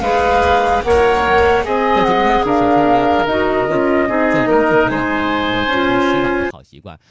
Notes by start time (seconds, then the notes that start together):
0.00 G#3 G#4 B4 F5
0.82 A#3 A#4 C#5 F#5
1.63 C4 G#4 D#5 G#5
2.03 F#5
2.44 D4 A#4 F5
3.26 D#4 F#4 D#5
3.68 C#4 F4
4.08 C4 D#4 G#4
4.45 A#3 A#4
4.88 G#3 C5 G#5
5.66 C#4
5.72 F4